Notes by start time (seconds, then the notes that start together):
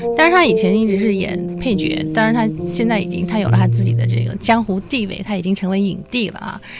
0.00 A#3
0.44 A3
0.86 G3
1.28 F3
1.71 D#3
2.57 F3
3.45 A#2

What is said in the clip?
但是他以前一直是演配角，当然他现在已经他有了他自己的这个江湖地位，他已经成为影帝了啊。